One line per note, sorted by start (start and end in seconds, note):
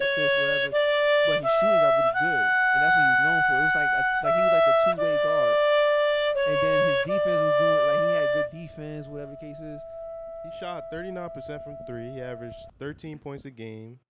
0.00 0.71 C#5
0.72 1.42 D5
1.42 2.13 E5
2.13 4.24 F#5
4.24 4.94 E5
4.97 6.35 D5
6.35 7.06 C#5
7.07 8.48 D5
8.48 12.70 E5